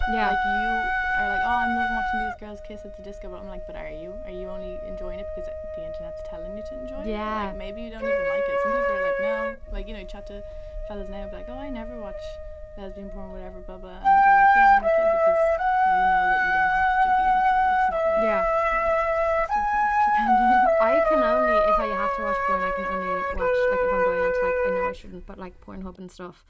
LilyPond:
\new Staff \with { instrumentName = "flute" } { \time 4/4 \tempo 4 = 77 fis''2. dis''4~ | dis''1~ | dis''2~ dis''16 cis''4.~ cis''16~ | cis''16 dis''2.~ dis''8.~ |
dis''2 g''4 e''4 | fis''2. e''4~ | e''4 gis''4 fis''8 e''8 dis''4 | cis''2 b'2 | }